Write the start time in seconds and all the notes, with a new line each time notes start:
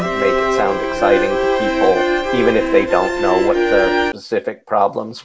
0.00 C4 G4 C5 E5
0.67 E4 G5
0.99 D4 F4
1.28 E4 G4
1.61 C4 E4
1.93 D4 F4
2.24 E4 G4
2.56 C4 E4
2.87 F4 A5
3.20 E4
3.51 D4 A#4 G5